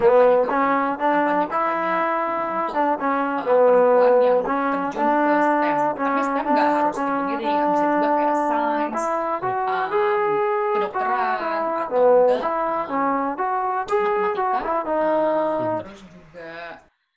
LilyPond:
\new Staff \with { instrumentName = "trombone" } { \time 4/4 \tempo 4 = 121 b4 cis'4 d'4 e'4~ | e'4. d'8 cis'4 b4~ | b4 cis'4 d'2 | cis'4 d'4 cis'4 d'4~ |
d'2 e'4 fis'4 | gis'2 fis'4 e'4 | b4 e'4 cis'4 fis'4 | gis'4 fis'8 e'8 dis'2 | }